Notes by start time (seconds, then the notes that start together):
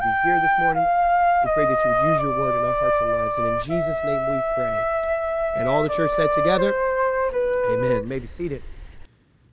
0.00 G5
0.74 F5
1.45 D#5
2.18 D5
3.68 E5
5.88 D5
6.58 C5
7.31 B4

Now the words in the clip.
be here this morning. We pray that you would use your word in our hearts and lives. And in Jesus' name we pray. And all the church said together, Amen. Amen. Maybe seated.